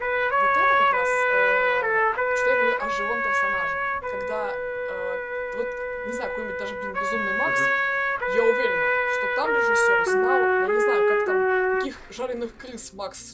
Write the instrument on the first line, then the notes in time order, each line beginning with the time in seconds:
trumpet
0.00 B4
0.30 C#5
0.93 B4
1.82 A4
2.16 B4
2.79 C#5
4.02 B4
6.94 C#5
8.20 B4
9.44 A#4
10.07 F#4
10.67 G#4
11.27 F#4